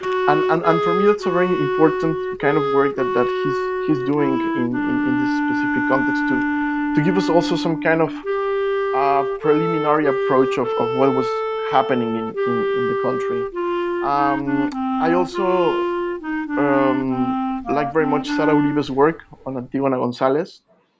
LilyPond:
\new Staff \with { instrumentName = "clarinet" } { \time 4/4 \tempo 4 = 102 fis'4 gis'4 fis'2 | gis'4 fis'2 e'4 | d'1~ | d'2 g'2 |
a'4 g'4 a'2~ | a'4 g'2 f'4 | dis'8 d'8 c'4 f'4. dis'8 | d'4 c'4 ais8 c'8 d'4 | }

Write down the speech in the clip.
and, and and for me that's a very important kind of work that that he's he's doing in in, in this specific context to to give us also some kind of uh, preliminary approach of, of what was happening in in, in the country. Um, i also um, like very much sara uribe's work on antigona gonzalez.